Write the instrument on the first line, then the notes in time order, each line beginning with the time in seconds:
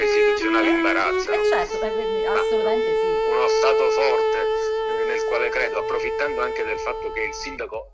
violin
0.00 G#4
0.40 E4
1.04 F#4
1.26 G#4
1.68 A4